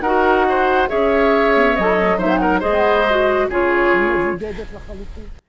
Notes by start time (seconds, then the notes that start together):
0.00 D#4 F#4 A#4 F#5
0.49 C5
0.87 C#4 G#4 C#5 E5
1.75 F#3 A4 D#5
2.17 D#4 C5 E5
2.37 A#4 F#5
2.59 G#3 G#4 C5 D#5
3.09 F#4
3.48 C#3 F4 G#4 C#5